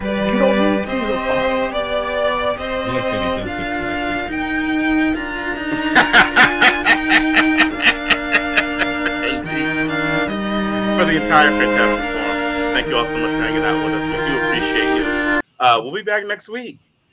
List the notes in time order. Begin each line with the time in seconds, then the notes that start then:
0.00 G3 G4 B4 D5
0.85 C4 C5 D#5
1.70 B3 D5
2.57 C4 C5 D#5
3.41 D4 F4 A#4 F5
4.28 D#4 G5
5.13 D4 F4 A#5
5.56 D#4
6.01 F4
6.42 G#5
6.83 D#4 G5
7.70 A#3 D4 F5
9.44 D#3 D#4 G5
9.86 D4 F5
10.26 G3 D#4 D#5
11.14 G#3 C5 F5
11.97 A#3 D4 A#4
12.83 D#3 D#4 G5
14.16 F4
14.57 D#4 G4
15.01 D4 F4